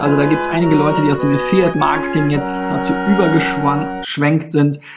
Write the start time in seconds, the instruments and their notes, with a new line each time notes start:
0.00 bassoon G#3, clarinet F4, oboe B4, flute G#5
0.56 bassoon F#3, clarinet F#4, oboe A#4, flute A#5
1.15 bassoon B3, oboe D#5, flute G#5
1.76 bassoon C#4, clarinet F4, oboe C#5
2.01 oboe G#4
2.32 bassoon F#3, clarinet C#4, oboe A#4, flute F#5